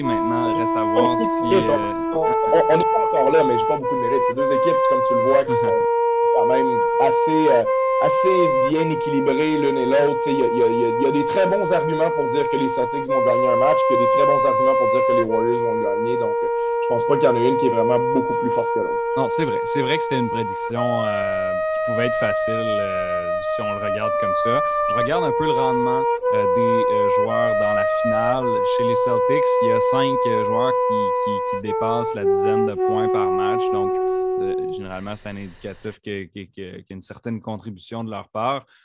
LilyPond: \new Staff \with { instrumentName = "saxophone" } { \time 4/4 \tempo 4 = 55 e'2 a'4. b'8 | c''4 ais'2 c''4 | ais'1 | c''2 ais'2~ |
ais'2. dis''4~ | dis''2 d''4 ais'4 | b'4 dis''4 b'2~ | b'4 a'8 g'8 fis'2 | }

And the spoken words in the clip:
Maintenant, reste à voir si. Euh, on n'est pas encore là, mais j'ai pas beaucoup de mérite. C'est deux équipes, comme tu le vois, qui sont quand même assez, euh, assez bien équilibrés l'une et l'autre. Il y, a, des très bons arguments pour dire que les Celtics vont gagner un match, puis il y a des très bons arguments pour dire que les Warriors vont le gagner. Donc, je ne pense pas qu'il y en a une qui est vraiment beaucoup plus forte que l'autre. Non, c'est vrai. C'est vrai que c'était une prédiction qui pouvait être facile si on le regarde comme ça. Je regarde un peu le rendement des joueurs dans la finale. Chez les Celtics, il y a cinq joueurs qui, qui, qui dépassent la dizaine de points par match. Donc, euh, généralement, c'est un indicatif qu'il y a une certaine contribution de leur part.